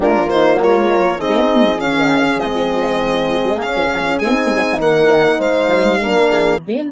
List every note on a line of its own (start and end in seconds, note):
0.00 1.18 A#3
0.00 0.30 D4
0.00 0.60 F4
0.00 0.29 A#4
0.29 0.58 D#4
0.29 0.59 C5
0.58 1.18 F4
0.58 1.19 A#4
0.58 1.20 C#5
1.18 1.79 C4
1.18 1.77 D#4
1.18 4.79 G#4
1.18 1.79 D#5
1.77 2.37 C#4
1.77 2.40 C#4
1.77 2.39 F5
2.39 3.61 G#3
2.39 3.60 C4
2.39 3.59 D#5
3.60 4.20 C#4
3.60 4.21 C#4
3.60 4.18 F5
4.18 4.79 C4
4.18 6.00 D#4
4.18 4.78 G#5
4.79 5.39 A#3
4.79 5.38 A#4
4.79 5.40 F#5
5.38 5.99 G#3
5.38 5.98 C5
5.38 6.58 F5
6.00 6.58 A#3
6.00 6.58 D4
6.00 6.30 A#4
6.30 6.58 G#4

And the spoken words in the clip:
va a venir, va a venir a nivel individual, va a venir a, individual, eh, a nivel cría familiar, va a venir a, nivel